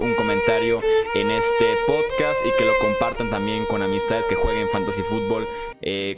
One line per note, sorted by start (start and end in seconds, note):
0.00 0.78 A#4
0.81 1.05 A4
1.05 2.09 A#4
2.09 3.14 C5
3.14 5.73 A#4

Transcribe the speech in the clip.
un comentario en este podcast y que lo compartan también con amistades que jueguen fantasy fútbol eh,